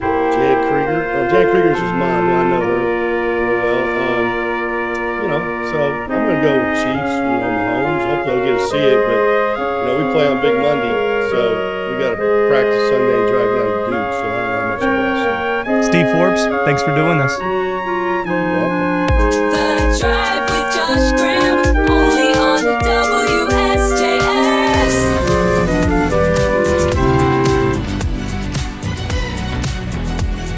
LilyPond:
<<
  \new Staff \with { instrumentName = "trumpet" } { \time 4/4 \tempo 4 = 69 c''2. d''4~ | d''2. dis''4 | f''2 dis''4 f''4~ | f''4 dis''2. |
f''4 g''4 gis''4 f''4 | ais''4 gis''2 g''4 | gis''4 g''4 f''4 g''8 f''8 | dis''4 d''8 dis''16 f''16 d''4 c''4 | }
  \new Staff \with { instrumentName = "flute" } { \time 4/4 g'4 f'4 a'4 ais'4~ | ais'2. gis'4~ | gis'4. ais'8 c''4 cis''4~ | cis''2 c''2 |
cis''2 dis''4 cis''4~ | cis''4 c''2 cis''4 | c''4 ais'8 c''8 d''2~ | d''8 c''4 b'16 a'16 b'4 g'4 | }
  \new Staff \with { instrumentName = "clarinet" } { \time 4/4 e'4 f'2.~ | f'2. dis'4 | cis'8 dis'8 f'8 fis'8 gis'2 | ais'2 gis'2~ |
gis'4 ais'4 gis'2 | fis'8 f'8 dis'8 d'8 dis'4 ais'4 | dis'8 f'8 g'8 a'8 ais'8 gis'8 g'4~ | g'4 gis'8 d'8 g'8 f'8 e'4 | }
  \new Staff \with { instrumentName = "tuba" } { \time 4/4 ais4. a8 f4 ais4~ | ais2. c'4 | cis'2 gis4 cis'8 c'8 | ais8 gis8 fis4 gis2 |
cis'4 c'8 ais8 c'4 cis'4 | fis4 f4 gis4 ais4 | c'8 d'8 dis'4 ais4 b4 | c'4 f4 g4 c4 | }
>>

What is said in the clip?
Jan Krieger. Or Jan Krieger is his mom, who I know her real well. Um, you know, so I'm going to go with Chiefs. You know, Mahomes. Hopefully, I'll get to see it. But you know, we play on Big Monday, so we got to practice Sunday and drive down to Duke. So I don't know how much of it I'll see. Steve Forbes, thanks for doing this. You're welcome. The Drive with Josh Graham, only on WSJS.